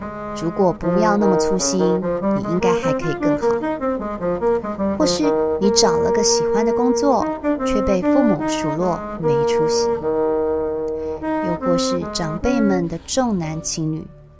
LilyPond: \new Staff \with { instrumentName = "bassoon" } { \time 4/4 \tempo 4 = 150 gis2 f4 dis4 | cis8 dis8 f8 g8 gis8 ais8 c'8 f'8 | d'8 ais8 dis'8 c'8 gis8 f8 ais8 gis8 | g8 f8 dis4 ais2~ |
ais2 dis'8 d'8 c'4 | d'4 dis'4 gis4 ais4~ | ais4 dis2. | dis'4 c'4 gis4 cis'4 | }